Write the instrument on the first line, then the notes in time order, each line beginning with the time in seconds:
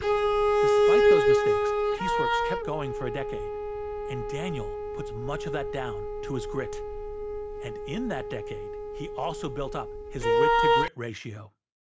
violin
0.02 G#4
1.98 A#4
2.62 G#4
10.21 A#4